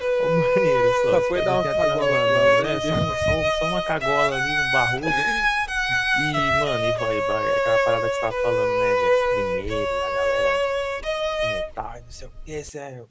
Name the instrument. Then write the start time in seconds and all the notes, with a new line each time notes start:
violin
0.00 B4
1.35 D#5
2.01 C#5
2.64 D#5
4.00 E5
4.31 F#5
5.02 G#5
5.67 F#5
6.33 E5
6.65 D#5
6.98 C#5
8.30 B4
9.69 C#5
11.02 D#5